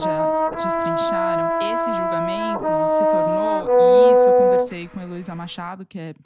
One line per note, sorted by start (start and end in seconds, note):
0.00 0.52 D#4
0.52 2.59 E4
2.62 3.64 D#4
3.64 4.67 B3